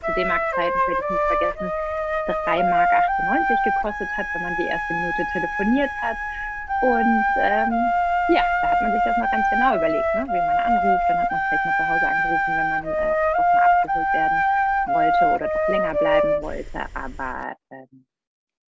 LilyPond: \new Staff \with { instrumentName = "flute" } { \time 4/4 \tempo 4 = 117 e''4 c''4 d''4 dis''4~ | dis''4 f''4 g''4. gis''8~ | gis''1~ | gis''4 g''2 f''4~ |
f''2 g''4 e''4 | f''2 g''2~ | g''4 dis''4 f''4 g''4~ | g''4 f''4 dis''4 d''4 | }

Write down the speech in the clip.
zu D-Mark-Zeiten, das werde ich nie vergessen, 3,98 Mark gekostet hat, wenn man die erste Minute telefoniert hat. Und ähm, ja, da hat man sich das noch ganz genau überlegt, ne? wie man anruft. Dann hat man vielleicht mal zu Hause angerufen, wenn man äh, doch mal abgeholt werden wollte oder doch länger bleiben wollte. Aber ähm,